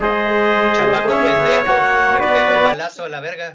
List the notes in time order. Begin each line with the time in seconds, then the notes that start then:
0.00 G#3 G#4 C5 D#5
1.07 C#4 C#5 E5
1.37 B3
1.65 A#3 F#4 F#5
2.19 B3 B4 D5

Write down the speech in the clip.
que no saben. Chamaco pendejo, No le pego un balazo a la verga.